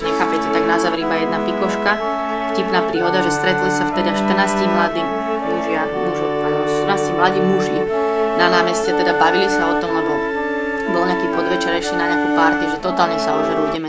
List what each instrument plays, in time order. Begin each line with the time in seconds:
0.00 cello A3, saxophone C#4, violin E4, clarinet A4
0.99 cello G#3, saxophone B3, clarinet E5
1.96 cello A3, saxophone C#4, violin A4
2.93 cello D3, saxophone D4, clarinet F#5
3.91 cello G3, violin B4, clarinet E5
4.88 cello A3, saxophone C#4, violin A4
5.40 clarinet D5
5.90 cello D3, saxophone F#4
7.86 cello A3, saxophone C#4, clarinet E5
8.84 cello D4, saxophone D4, clarinet F#5
9.84 cello C#4, saxophone E4, clarinet A5
10.31 saxophone D4
10.81 saxophone E4
11.31 clarinet G5
11.81 saxophone D4, cello D4, clarinet F#5
12.78 cello A3, saxophone C#4, clarinet E5
13.29 violin G4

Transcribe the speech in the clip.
nechápete. Tak na záver iba jedna pikoška, vtipná príhoda, že stretli sa vtedy 14 mladí mužia, mužu, pardon, 14 mladí muži na námestie, teda bavili sa o tom, lebo bol nejaký podvečer, na nejakú party, že totálne sa ožerú, ideme